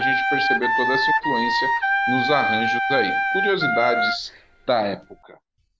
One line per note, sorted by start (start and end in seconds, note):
0.00 0.60 G5
0.61 1.21 A5
1.22 1.81 A#5
1.81 3.59 G5
3.59 4.19 F5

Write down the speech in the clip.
a gente perceber toda essa influência nos arranjos aí. Curiosidades da época.